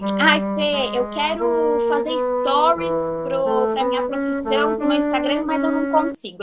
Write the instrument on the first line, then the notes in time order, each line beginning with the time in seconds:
bassoon
0.00 G3
0.71 G#3
1.38 A#3
2.05 B3
2.76 E3
3.44 A3
3.77 B3
4.08 C#4
4.44 A3
4.77 D4
5.46 C#4